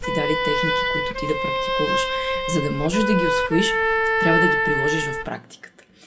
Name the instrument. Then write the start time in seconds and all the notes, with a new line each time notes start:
oboe
0.02 B4
1.14 C5
2.92 B4
3.50 A4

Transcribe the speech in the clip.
ти дали техники, които ти да практикуваш. За да можеш да ги освоиш, трябва да ги приложиш в практиката.